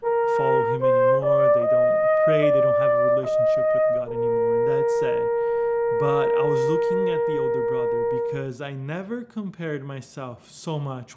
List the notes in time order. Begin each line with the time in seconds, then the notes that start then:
0.02 A#4
0.80 C5
1.22 D5
1.60 D#5
2.41 D5
3.23 D#5
4.07 A#4